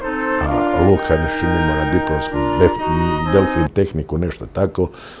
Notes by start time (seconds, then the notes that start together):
0.00 C4 D#4 A4 C5
0.45 D4 F4 A#4 F5
0.92 D#4 G5
1.41 D#3
1.85 D#4
2.30 D4 F4 A#5
2.77 D#4 F#4 D#5
3.21 C4 D#4 G#5